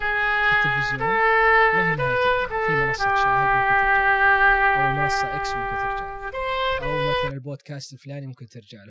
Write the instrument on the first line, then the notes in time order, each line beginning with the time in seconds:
oboe
0.00 G#4
0.99 A4
1.98 B4
2.50 A4
2.98 G4
6.32 C5
6.81 B4